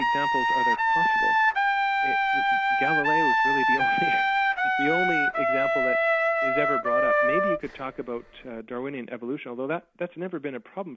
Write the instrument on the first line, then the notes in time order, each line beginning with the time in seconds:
trumpet
0.00 A#5
0.77 A5
1.55 G5
3.04 A5
3.79 G5
4.56 F#5
5.33 E5
6.84 D5